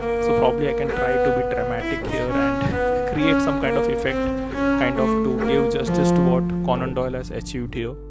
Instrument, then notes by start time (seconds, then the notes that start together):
double bass
0.00 A#3
0.91 B3
1.80 E4
2.09 D#4
2.28 C#4
2.71 B3
3.17 C#4
3.62 A#3
4.07 C4
4.53 C#4
4.95 A3
5.43 A#3
5.87 F3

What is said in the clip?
So, probably I can try to be dramatic here and create some kind of effect, kind of to give justice to what Conan Doyle has achieved here